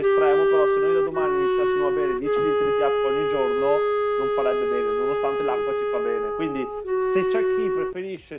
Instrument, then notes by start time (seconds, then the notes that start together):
clarinet
0.00 G4
1.11 F#4
2.21 G#4
6.84 F#4